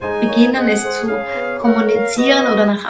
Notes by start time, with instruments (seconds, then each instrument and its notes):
0.00 tuba G#3, trombone D#4, horn C5, trumpet G#5
0.26 tuba A#3, horn C#5
0.54 tuba C4, trombone G#4, horn D#5, trumpet F#5
0.82 tuba G#3, horn C5
1.07 tuba C#4, horn C#5, trumpet F5
1.34 tuba B3
1.61 tuba A#3, trombone A#4, trumpet F#5
1.94 trumpet F5
2.15 tuba B3, trombone F#4, horn B4, trumpet D#5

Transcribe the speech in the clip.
beginnen, es zu kommunizieren oder nach